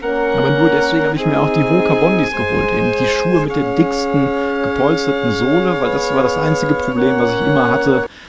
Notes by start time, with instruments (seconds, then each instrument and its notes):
0.00 bassoon A#3, horn C#4, violin A#4, oboe F#5
1.15 bassoon C4, horn D#4, violin G#4, oboe G#5
2.32 bassoon G#3, horn G#4, violin C5
3.48 bassoon C#4, violin C#5, oboe F5
5.79 bassoon B3
6.90 bassoon A#3, horn C#4
6.96 oboe F#5